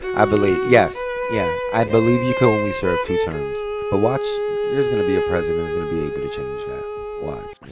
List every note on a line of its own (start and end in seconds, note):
0.02 0.93 F#4
0.93 1.88 B4
1.89 2.82 C5
2.82 3.06 B4
3.06 3.30 A4
3.32 7.53 G#4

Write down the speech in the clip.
I Is believe eight yes, yeah. I believe you could only serve two terms. But watch, there's gonna be a president that's gonna be able to change that. Watch,